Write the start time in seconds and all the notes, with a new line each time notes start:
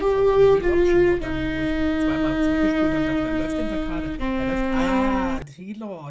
0.00 G4
0.61 F4
1.20 D#4
4.19 C4